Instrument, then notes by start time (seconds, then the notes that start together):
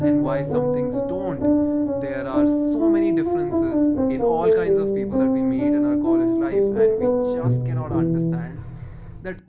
tuba
0.00 D4
0.24 C#4
0.50 B3
0.92 C#4
1.41 D4
1.86 C#4
2.33 D4
2.79 E4
3.25 F4
3.51 E4
3.71 D4
3.96 C4
4.19 A#3
4.41 A3
4.65 G3
5.11 C4
5.58 D4
6.04 E4
6.51 G3
6.75 A3
7.00 B3
7.43 B2
7.90 E3